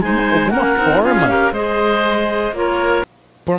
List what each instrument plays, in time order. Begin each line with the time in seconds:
0.00 cello G#3, clarinet D#4 G#5, oboe C5
0.50 cello A#3, clarinet C#4 F#5, oboe A#4
0.76 cello C4, clarinet D#4
1.01 cello C#4, clarinet F4 F5, oboe G#4
1.27 clarinet G4, oboe A#4
1.51 cello G#3, clarinet G#4 D#5, oboe C5
2.52 cello A#3, clarinet F4 C#5, oboe A#4